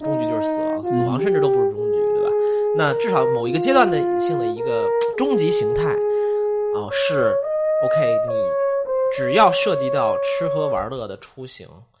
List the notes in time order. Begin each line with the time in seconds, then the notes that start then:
0.01 D#4
0.82 F4
1.16 G4
1.73 G#4
2.86 A#4
3.43 F4
4.56 A#4
5.13 G#4
6.87 C#5
7.43 D#5
8.27 C#5
8.85 C5
9.14 C#5